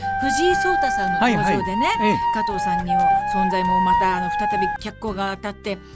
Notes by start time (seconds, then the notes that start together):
0.00 G5
1.25 G#5
1.58 A#5
2.50 G#5
2.88 G5
3.18 G#5
3.50 A#5
4.13 G#5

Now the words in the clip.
藤井聡太さんの登場でね、はいはい、加藤さんにも存在もまたあの再び脚光が当たって